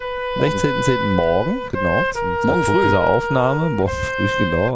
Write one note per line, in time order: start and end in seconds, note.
0.00 1.70 B4
1.73 2.14 C5
2.14 3.86 A#4
3.86 4.71 C5